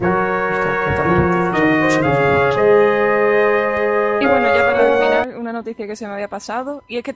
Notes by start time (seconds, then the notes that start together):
0.00 F#3 F#4 A#4 C#5
1.04 F3
1.52 D#3 D#5
1.80 C5
2.01 C#3 G#4 C#5 F5
2.55 G#3 C5 D#5
4.22 C#4 C#5 F5
4.74 A#3 C#4 F#5
4.99 D#4